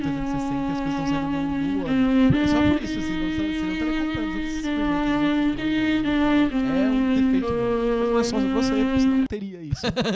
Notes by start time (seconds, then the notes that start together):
0.00 C#4
1.86 C4
2.32 D4
2.83 D#4
4.63 D4
5.58 D#4
6.03 D4
6.50 C4
7.41 A#3
8.33 C4